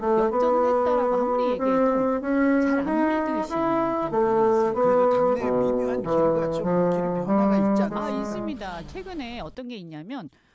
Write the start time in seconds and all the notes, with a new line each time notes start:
0.00 A3
0.30 B3
1.58 C4
2.21 C#4
2.84 D#4
3.49 E4
4.11 A3
4.73 B3
5.38 B2
6.03 E3
6.62 F3
7.26 G3
7.89 G#3